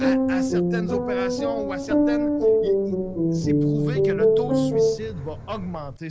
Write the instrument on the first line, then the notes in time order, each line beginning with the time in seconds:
tuba
0.00 C4
0.50 F3
0.88 B3
1.37 C#4
1.89 D4
2.40 A3
2.64 G3
2.90 F#3
3.15 E3
3.43 D3
3.94 G3
4.18 A3
4.48 C4
4.71 A3